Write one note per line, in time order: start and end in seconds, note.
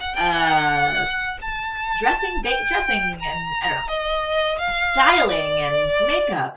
0.00 0.14 F#5
0.14 0.32 G5
0.32 1.38 F#5
1.41 2.43 A5
2.43 3.13 G5
3.19 3.88 A#5
3.88 4.58 D#5
4.58 5.28 F5
5.29 6.33 D5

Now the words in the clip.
uh, dressing, ba- dressing, and I don't know styling and makeup.